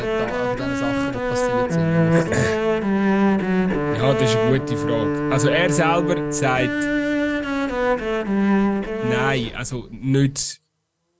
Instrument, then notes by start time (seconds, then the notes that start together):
cello
0.00 A3
0.29 B3
0.58 C#4
1.13 B3
1.69 E3
2.26 A3
2.82 G3
3.41 F#3
3.73 D3
3.97 A3
4.56 D3
6.58 D4
7.43 C#4
7.69 B3
7.99 A3
8.25 G3
8.85 A3